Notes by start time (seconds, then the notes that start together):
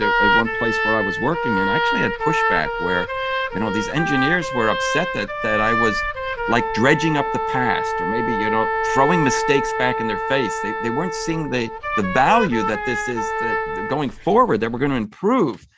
0.00 A#4
0.44 A4
1.33 A#4
2.19 A4
2.63 A#4
3.07 C5
3.50 A#4
3.95 G4
4.40 C5
5.27 D5
6.15 C5
6.36 A#4
6.55 A4
11.82 D5
12.02 C#5
12.26 B4
12.50 A4
12.72 G#4
13.15 A4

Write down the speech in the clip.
at, at, one place where I was working, and I actually had pushback where, you know, these engineers were upset that that I was like dredging up the past, or maybe you know, throwing mistakes back in their face. They they weren't seeing the the value that this is that going forward that we're going to improve.